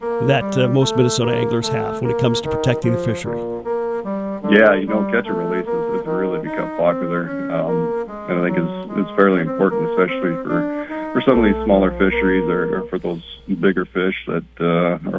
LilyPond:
\new Staff \with { instrumentName = "bassoon" } { \time 4/4 \tempo 4 = 149 ais4 g4 a4 ais4 | a4 ais4 dis4 f4 | ais,4 ais4 g4 d4 | g4 a4 ais4 dis4 |
dis'4 c'4 cis'4 ais4 | gis4 fis4 gis4 cis'8 c'8 | ais4 c'4 d'4 dis'4 | a4 f4 ais2 | }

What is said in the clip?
that most Minnesota anglers have when it comes to protecting the fishery. Yeah, you know, catch and release has, has really become popular, um, and I think is is fairly important, especially for for some of these smaller fisheries or, or for those bigger fish that uh, are